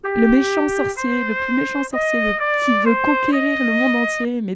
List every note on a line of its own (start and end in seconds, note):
0.03 0.96 G4
0.96 1.91 C5
1.92 2.39 D#5
2.39 2.86 D5
2.86 3.32 C5
3.32 4.25 D#5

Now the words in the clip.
le méchant sorcier, le plus méchant sorcier le, qui veut conquérir le monde entier, mais